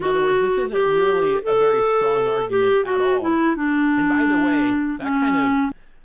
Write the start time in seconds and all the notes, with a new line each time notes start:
0.00 F#4
0.71 G4
1.43 A4
2.50 G4
2.84 F#4
3.20 E4
3.56 D4
5.00 C#4